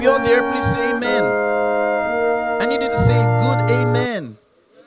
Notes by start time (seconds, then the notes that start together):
0.00 A#3 C#4 A#4 G5
1.02 G#3 D#4 C5 F5
2.04 A#3 A#4
3.04 A#2 D4
3.58 G#4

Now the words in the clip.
you're there, please say amen. I need you to say good amen.